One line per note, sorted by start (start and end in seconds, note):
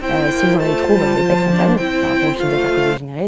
0.00 0.30 C4
0.00 0.60 E4
0.00 2.98 C5
0.00 0.59 G5
0.30 0.59 A#3
0.59 0.88 A3
0.59 1.49 F4
0.59 1.76 A5
0.88 1.18 G3
1.19 1.78 F3
1.50 1.79 D4
1.76 2.38 C4
1.76 2.35 E4
1.76 2.36 G5
2.35 2.98 A3
2.35 2.95 F4
2.35 2.98 F5